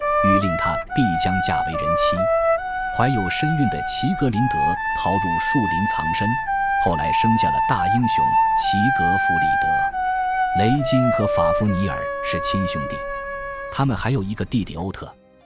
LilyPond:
\new Staff \with { instrumentName = "flute" } { \time 4/4 \tempo 4 = 139 d''4 e''4 fis''2 | d''4 e''4 fis''2~ | fis''2 gis''4 a''4~ | a''2. g''4 |
a''2 g''8 a''4. | g''2. fis''4~ | fis''4 e''4 d''4 cis''4~ | cis''1 | }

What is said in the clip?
欲令她必将嫁为人妻。怀有身孕的齐格林德逃入树林藏身。后来生下了大英雄齐格弗里德，雷金和法夫尼尔是亲兄弟，他们还有一个弟弟欧特。